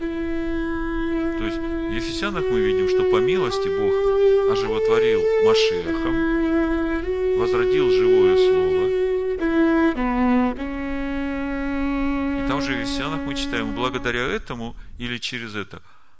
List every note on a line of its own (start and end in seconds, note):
0.00 2.34 E4
2.34 3.50 F#4
3.50 4.65 G4
4.65 5.82 A4
5.86 7.03 E4
7.03 9.38 F#4
9.39 9.95 E4
9.95 10.54 B3
10.57 14.10 C#4